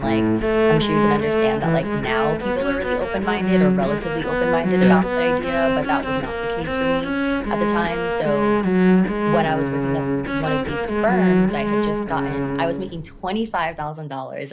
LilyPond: \new Staff \with { instrumentName = "cello" } { \time 4/4 \tempo 4 = 149 a,4 a4 gis4 a4 | e8 gis8 a4 b8 cis'8 b8 ais8 | gis8 fis4 gis8 ais8 b4 fis8~ | fis8 b4 c'4 cis'8 c'8 ais8~ |
ais8 c'4 cis'4 gis4 ais8~ | ais8 gis4 fis4 gis4 cis8~ | cis4. cis'8 c'8 ais8 gis8 fis8~ | fis8 gis4. cis2 | }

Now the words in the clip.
like, I'm sure you can understand that like now people are really open minded or relatively open minded yeah. about that idea, but that was not the case for me at the time. So when I was working at one of these firms, I had just gotten, I was making $25,000